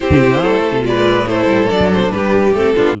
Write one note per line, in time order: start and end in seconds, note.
0.00 0.43 C4
0.00 0.81 E4
0.00 0.42 G4
0.00 0.84 C5
0.42 0.83 A3
0.42 0.84 A4
0.81 1.25 G#3
0.81 1.23 F4
0.81 1.27 D5
0.88 1.28 B4
1.26 1.46 A3
1.26 1.67 E4
1.26 2.13 A4
1.26 1.69 C5
1.46 1.67 G3
1.67 2.10 F#3
1.67 2.52 D4
1.67 1.90 D5
1.94 2.11 C5
2.10 2.52 G3
2.10 2.75 G4
2.10 2.53 B4
2.53 2.74 A3
2.53 2.76 C4
2.53 2.95 A4
2.75 2.95 B3
2.75 2.95 D4
2.75 2.95 F4